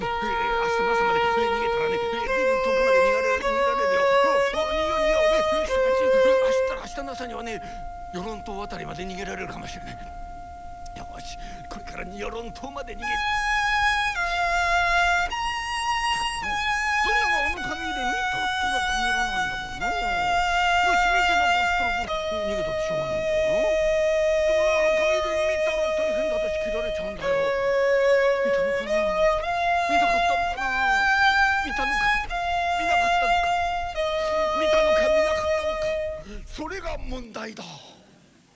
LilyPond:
\new Staff \with { instrumentName = "violin" } { \time 4/4 \tempo 4 = 53 ais'2 c''4 cis''4 | dis''4 c''4 f''2~ | f''2.~ f''8 gis''8~ | gis''8 f''4 ais''4 gis''4 fis''8~ |
fis''4. f''2 dis''8~ | dis''1 | cis''4. dis''8 f''4 g''4 | gis''8 f''4. dis''2 | }